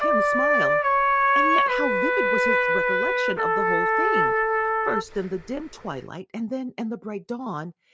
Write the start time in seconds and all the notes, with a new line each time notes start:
0.00 D5
0.83 C#5
1.67 B4
3.36 A4